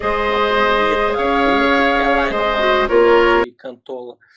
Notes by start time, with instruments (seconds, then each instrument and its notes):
0.00 bassoon G#3, clarinet G#4, oboe C5, flute D#5
1.13 bassoon C#4, oboe C#5, flute F5
2.29 bassoon G#3, oboe C5, flute D#5
2.58 clarinet F#4
2.88 bassoon A#3, clarinet F4, oboe A#4, flute C#5